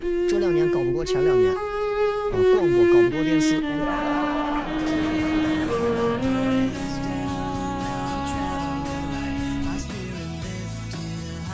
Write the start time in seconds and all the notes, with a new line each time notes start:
0.02 F4
1.05 F#4
1.56 G#4
2.33 F#4
2.59 F4
3.11 D#4
3.61 D4
4.66 D#4
5.68 A#3
6.18 C4
6.73 C#4